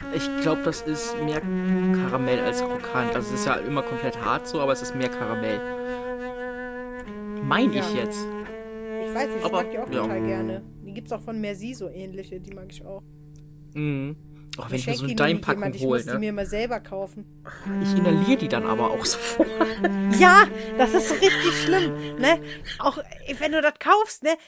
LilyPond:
\new Staff \with { instrumentName = "cello" } { \time 4/4 \tempo 4 = 85 cis'4 ais4 fis4 b4 | ais8 gis8 ais4 b2~ | b2 gis2 | a2 a,4 d4~ |
d1~ | d1~ | d4 g4 a4 ais8 a8 | g4 a4 d2 | }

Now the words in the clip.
Ich glaube, das ist mehr Karamell als krokant. Also es ist ja immer komplett hart so, aber es ist mehr Karamell. Mein Ja. ich jetzt. Ich weiß nicht, ich Aber, mag die auch ja. total gerne. Die gibt's auch von Merci so ähnliche, die mag ich auch. Mhm. Oh, wenn ich mir so eine die Daim-Packung jemand, Ich hole, muss die ne? mir mal selber kaufen. Ich inhaliere die dann aber auch sofort. Ja, das ist so richtig schlimm, ne? Auch wenn du das kaufst, ne?